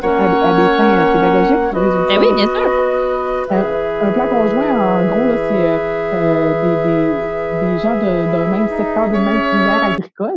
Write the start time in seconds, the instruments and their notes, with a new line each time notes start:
0.00 bassoon A#3, clarinet C#4, oboe C#5, flute F#5
1.72 bassoon B3, clarinet F#4, oboe B4, flute D#5
3.47 bassoon E3, clarinet G#4, flute E5
8.25 bassoon E4
8.69 bassoon D#4
9.11 bassoon C#4, oboe C#5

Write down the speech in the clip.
à, à des fins euh, pédagogiques pour les Ben auditeurs. oui, bien sûr. Un, un plan conjoint, en gros, là, c'est euh, euh, des, des, des gens de- d'un même secteur, d'une même filière agricole.